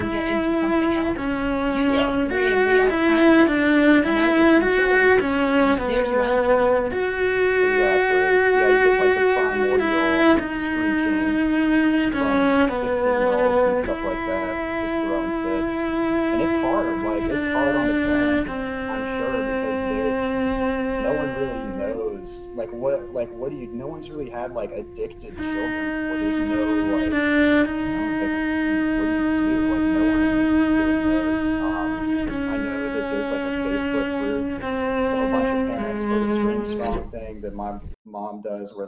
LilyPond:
\new Staff \with { instrumentName = "cello" } { \time 4/4 \tempo 4 = 52 e'4 cis'4 fis'8 e'8 d'8 e'8 | fis'8 cis'8 b4 fis'2~ | fis'8 e'8 dis'4. cis'8 b4 | e'2. d'4 |
c'2. f'4~ | f'2 dis'4. d'8 | dis'1 | cis'2 c'4 gis4 | }